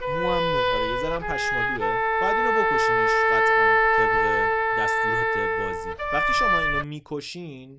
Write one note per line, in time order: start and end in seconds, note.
0.00 1.19 B4
1.20 1.79 G#4
1.79 5.95 A4
5.98 6.84 D5